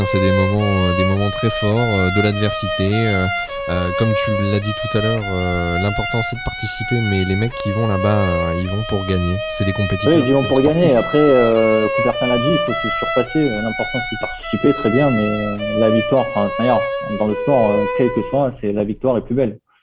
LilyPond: \new Staff \with { instrumentName = "violin" } { \time 4/4 \tempo 4 = 104 c''4 cis''4 dis''4 f''4 | dis''4 f''4 cis''2 | dis''4 f''2 fis''4~ | fis''4 cis''2 dis''4~ |
dis''2. e''4 | cis''4 d''4 e''4 fis''4~ | fis''4 e''2 d''4 | cis''2 b'2 | }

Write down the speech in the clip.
Hein. C'est des moments, euh, des moments très forts, euh, de l'adversité. Euh, comme tu l'as dit tout à l'heure, l'important c'est de participer, mais les mecs qui vont là-bas, ils vont pour gagner. C'est des compétiteurs. Oui, ils vont pour gagner. Après, Coubertin l'a dit, il faut se surpasser. L'important c'est de participer, très bien, mais la victoire, enfin, d'ailleurs, dans le sport, quel que soit, c'est la victoire est plus belle.